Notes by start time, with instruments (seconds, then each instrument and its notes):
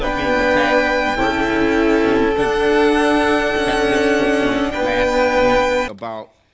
0.00 cello B3, viola D4, violin B4 G5
1.16 cello C#4, viola E4, violin A4
2.36 viola D4, cello D4, violin F#5
3.56 cello C#4
4.71 cello B3, violin B4 G5